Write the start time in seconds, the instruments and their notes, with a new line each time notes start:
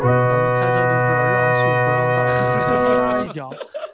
0.00 tuba B2, trombone F#4, horn B4, trumpet D#5
2.67 tuba B3